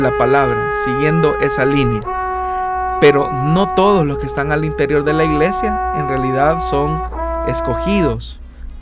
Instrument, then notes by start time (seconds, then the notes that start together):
trombone
0.00 G#4
2.04 F#4
4.06 G#4
5.07 F#4
7.14 E4